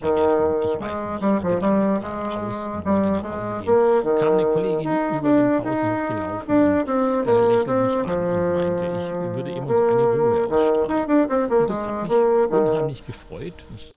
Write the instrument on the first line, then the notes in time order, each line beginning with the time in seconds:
bassoon
0.01 D#3
0.79 G#3
1.20 G3
1.42 F3
1.61 G3
2.01 G#3
2.84 G3
3.22 G#3
3.66 A#3
4.03 D#3
4.83 D#4
5.22 D4
5.63 D#4
6.47 D4
6.86 C4
7.25 A#3
7.66 C4
8.05 F3
9.67 A#3
10.49 D#3
10.87 D#4
11.07 D4
11.28 C4
11.49 A#3
11.67 G#3
12.08 A#3
12.49 D#3